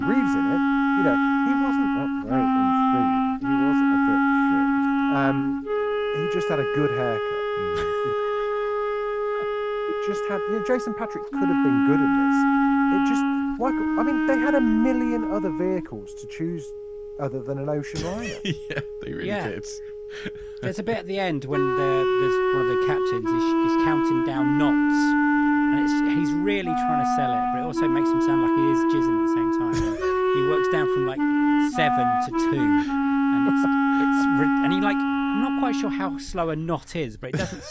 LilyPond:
\new Staff \with { instrumentName = "clarinet" } { \time 4/4 \tempo 4 = 53 cis'2 c'4 cis'4~ | cis'4 gis'2.~ | gis'2 cis'2 | dis'2 gis'2~ |
gis'2. fis'4~ | fis'8 e'4 d'2 b8~ | b8 e'2 fis'4 d'8 | b8 e'16 d'16 cis'2. | }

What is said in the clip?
Reeves in it. You know, he wasn't that great in Speed. He was a bit shit. Um, he just had a good haircut. Mm. It just had, you know, Jason Patric could have been good in this. It just, why? I mean, they had a million other vehicles to choose other than an Ocean Liner. yeah, they really Yeah. did. There's a bit at the end when there's one of the captains is is counting down knots, and it's he's really trying to sell it, but it also makes him sound like he is jizzing at the same time. And he works down from like seven to two, and it's it's and he like I'm not quite sure how slow a knot is, but it doesn't